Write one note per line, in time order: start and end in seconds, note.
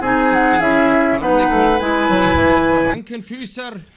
0.00 0.59 C4
0.00 0.59 D#4
0.00 1.18 G#4
0.00 0.33 G#5
0.33 0.60 F#5
0.59 1.19 C#4
0.59 1.18 E4
0.59 1.19 E5
1.19 1.49 B3
1.19 1.78 D#4
1.19 2.94 B4
1.19 1.79 F#5
1.49 1.79 A3
1.79 2.08 G#3
1.79 2.94 E4
1.79 2.94 G#5
2.08 2.34 F#3
2.34 2.93 E3